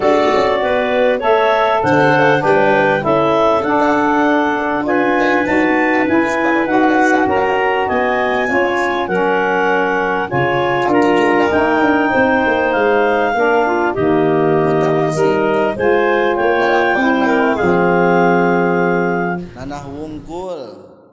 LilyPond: <<
  \new Staff \with { instrumentName = "clarinet" } { \time 4/4 \tempo 4 = 99 d''2 e''4 fis''4 | g''4 e''4 fis''2 | gis''4 a''4 gis''4 fis''4 | ais''4 gis''2 fis''4~ |
fis''4 gis''4 ais''4 g''4~ | g''4 f''2 dis''4~ | dis''2 gis''4 g''4~ | g''4 f''2. | }
  \new Staff \with { instrumentName = "clarinet" } { \time 4/4 a'4 b'4 cis''4 c''4 | b'4 a'2. | b'1 | ais'4 dis''4 cis''4 ais'4~ |
ais'4 cis''4 ais'2 | c''2 ais'8 f'8 g'4~ | g'4 ais'4 c''4 cis''4 | c''8 ais'8 gis'2. | }
  \new Staff \with { instrumentName = "saxophone" } { \time 4/4 fis'2 a'2 | d'4 e'4 d'2 | f'4 fis'4 e'4 fis'4~ | fis'2 f'4 cis'4~ |
cis'4 f'2 dis'4~ | dis'2 d'4 ais4~ | ais4 dis'4 f'2 | e'4 c'2. | }
  \new Staff \with { instrumentName = "tuba" } { \time 4/4 d'8 cis'8 b4 a4 d4 | g4 cis'4 d'2~ | d'4 dis'4 e'4 dis'4 | cis'4 b4 cis'4 fis4~ |
fis4 cis4 d'4 dis'8 d'8 | c'8 ais8 gis4 ais4 dis4~ | dis4 g4 gis4 ais4 | c'4 f2. | }
>>